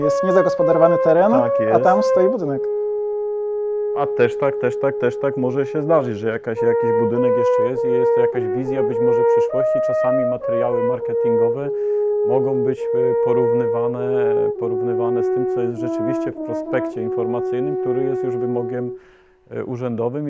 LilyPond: \new Staff \with { instrumentName = "horn" } { \time 4/4 \tempo 4 = 101 cis''4 c''4 cis''4 c''4 | gis'1~ | gis'2. ais'4 | b'4 ais'4 fis'8 gis'8 ais'4 |
dis''4. cis''8 b'8 ais'4 gis'8~ | gis'4. ais'2 gis'8~ | gis'8 fis'2 e'4 dis'8 | e'8 fis'2.~ fis'8 | }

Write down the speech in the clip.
jest niezagospodarowany teren, Tak a tam stoi budynek. A też tak, też tak, też tak może się zdarzyć, że jakaś, jakiś budynek jeszcze jest i jest to jakaś wizja być może przyszłości. Czasami materiały marketingowe mogą być y, porównywane, porównywane z tym, co jest rzeczywiście w prospekcie informacyjnym, który jest już wymogiem y, urzędowym